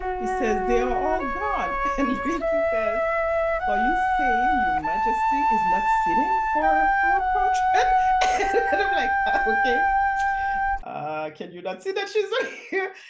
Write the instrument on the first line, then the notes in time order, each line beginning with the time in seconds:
flute
0.00 F#4
1.19 C#5
2.40 E5
3.59 F#5
4.82 A5
6.62 G5
7.18 F#5
8.39 G5